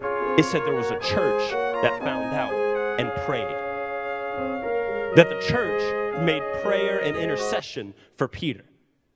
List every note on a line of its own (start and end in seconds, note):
0.00 0.24 C#4
0.00 0.75 F4
0.00 0.49 G#4
0.00 1.00 C#5
0.25 0.50 C4
0.50 1.00 A#3
0.50 1.01 A#4
0.75 1.00 F#4
1.00 1.50 G#3
1.00 1.49 G#4
1.00 1.49 C5
1.00 1.49 G#5
1.49 2.00 A#3
1.49 1.73 F#4
1.49 1.99 C#5
1.49 1.74 F#5
1.73 1.98 F4
1.73 1.99 A#5
2.00 2.49 C4
2.00 2.47 D#4
2.00 2.48 D#5
2.00 2.75 G#5
2.47 2.99 G#3
2.47 4.60 G#4
2.47 2.98 C5
2.75 3.00 F#5
2.99 4.36 C#4
2.99 5.62 C#5
2.99 5.11 F5
4.37 4.62 C4
4.61 4.87 A#3
4.61 5.61 A#4
4.87 5.09 G#3
5.09 5.59 F#3
5.09 6.11 D#5
5.62 6.13 G#3
5.62 6.62 G#4
5.62 6.12 C5
6.12 6.62 C#4
6.12 7.13 C#5
6.12 6.37 F5
6.38 7.60 D#5
6.62 7.12 F#3
6.62 7.12 A#4
7.13 7.60 G#3
7.13 7.38 G#4
7.13 7.60 C5
7.38 7.60 F#4